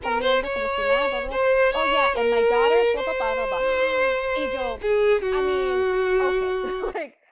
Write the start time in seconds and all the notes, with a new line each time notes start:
0.02 A#4
0.21 C5
0.43 C#5
1.31 C5
1.72 C#5
2.15 A#4
2.96 C5
4.81 G#4
5.22 F#4